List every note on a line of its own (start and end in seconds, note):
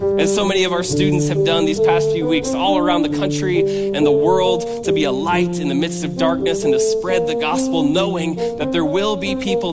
0.00 0.42 G3
0.42 0.86 F#3
0.89 1.34 D3
1.34 1.76 G3
1.76 2.20 A3
2.21 2.43 B3
2.43 2.65 C4
2.65 3.09 D4
3.09 3.53 D3
3.53 3.97 G3
3.99 4.42 A3
4.42 4.84 A#3
4.84 5.28 G3
5.31 6.16 F3
6.16 6.39 C4
6.40 6.61 G3
6.61 7.05 A3
7.07 7.51 A#3
7.51 7.93 C4
7.93 8.37 F3
8.37 8.59 A#3
8.60 8.81 C4
8.81 9.25 C#4
9.25 9.46 C4
9.46 9.68 A#3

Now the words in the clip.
as so many of our students have done these past few weeks, all around the country and the world, to be a light in the midst of darkness and to spread the gospel, knowing that there will be people